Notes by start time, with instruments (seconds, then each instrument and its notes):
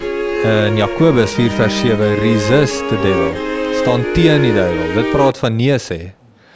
0.00 cello C#4, viola F4, violin G#4 C#5
0.34 cello C4
0.63 cello A#3, violin A#4
1.01 cello G#3
1.32 cello G3, viola D#4, violin D#5
2.00 cello G#3, violin G#4 C5
2.68 cello A#3, viola C#4, violin C#5
2.98 violin G4
3.32 cello C4, viola D#4, violin G#4 C5
4.00 cello D4, viola F4, violin A#4
4.67 viola D#4, cello D#4
4.97 violin G4
5.18 viola C#4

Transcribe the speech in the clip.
in Jakobus 4 vers 7 resist the devil. Staan teen die duiwel. Dit praat van nee sê.